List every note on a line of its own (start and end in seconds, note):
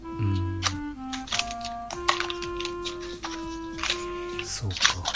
0.00 0.64 E4
0.66 0.94 D4
0.94 1.26 C4
1.31 1.91 A#3
1.91 3.19 F4
3.21 3.84 E4
3.87 4.48 F4